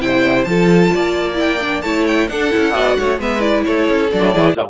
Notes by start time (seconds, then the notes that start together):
0.00 C3 E4 C5 G5
0.43 F3 F4 A4 A5
0.94 A#3 D5
1.34 E4 G5
1.60 D4
1.81 A3 E4 C#5 A5
2.07 G5
2.28 D4 A4 F#5
2.50 C#4 E4
2.73 B3 F#4 D5
2.98 A3 C#5
3.19 G#3 B3 B4 E5
3.39 E4 D5
3.65 A3 A4 C#5
3.88 C#4
4.11 F#3 D4 D5
4.34 E3 E4 G#4